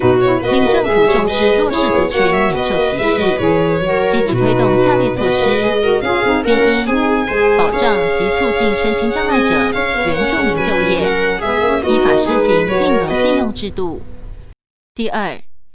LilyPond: <<
  \new Staff \with { instrumentName = "violin" } { \time 4/4 \tempo 4 = 142 b'8 cis''8 dis''4 e''4 dis''4 | cis''4 fis''8 e''8 dis''4 e''8 dis''8 | cis''2~ cis''16 b'4.~ b'16~ | b'16 dis''2 f''4 fis''8.~ |
fis''16 gis''2 f''4.~ f''16~ | f''4. fis''8 gis''4 f''4 | fis''4 gis''4 fis''4 e''4 | dis''4 b'4 cis''4 dis''4 | }
  \new Staff \with { instrumentName = "viola" } { \time 4/4 fis'4 b'4. cis''8 b'4 | gis'4 cis''4 b'2~ | b'4~ b'16 ais'4 fis'4.~ fis'16~ | fis'16 b'4. ais'8 gis'4 ais'8.~ |
ais'16 gis'4 c''4 cis''4.~ cis''16~ | cis''2 dis''4 cis''4~ | cis''4 b'4 ais'4 gis'4 | fis'4 gis'8 b'4 ais'8 b'4 | }
  \new Staff \with { instrumentName = "saxophone" } { \time 4/4 dis'8 e'8 fis'4 gis'2 | e'4 fis'2 e'8 fis'8 | gis'4 fis'4 e'16 dis'4.~ dis'16~ | dis'16 fis'4 gis'8 fis'8 f'8 dis'8 cis'8.~ |
cis'16 dis'4 gis'2~ gis'8.~ | gis'1 | cis'2. b8 cis'8 | dis'2 fis'2 | }
  \new Staff \with { instrumentName = "tuba" } { \time 4/4 b,4 b8 ais8 gis8 g16 fis16 gis4 | cis'8 b8 ais4 b8 ais8 gis8 fis8 | e4 fis4~ fis16 b,4.~ b,16~ | b,16 b8 ais8 gis4 cis'8 c'8 ais8.~ |
ais16 c'4 gis4 cis'4.~ cis'16~ | cis'2 c'4 cis'8 b8 | ais8 gis8 fis8 f8 fis4 gis8 ais8 | b8 ais8 gis4 fis4 b4 | }
>>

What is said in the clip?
令政府重视弱势族群免受歧视，积极推动下列措施：第一，保障及促进身心障碍者原住民就业，依法施行定额禁用制度；第二，